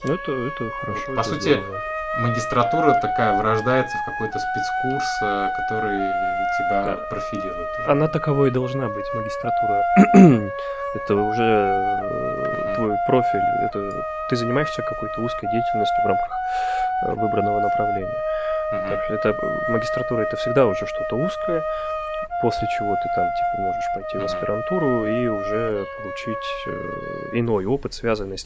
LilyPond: \new Staff \with { instrumentName = "flute" } { \time 4/4 \tempo 4 = 70 cis''2 dis''4 f''8 fis''8 | gis''4 fis''2 f''4 | dis''2 cis''4 f''4 | cis''4 fis''4 dis''4 f''4 |
dis''2 f''4 fis''4 | f''4 dis''2.~ | dis''2 f''2 | dis''2 cis''2 | }